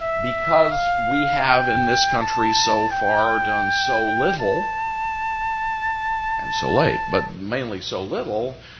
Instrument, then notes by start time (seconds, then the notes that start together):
flute
0.00 E5
0.71 F5
1.45 G5
2.20 A5
2.90 G5
4.38 A5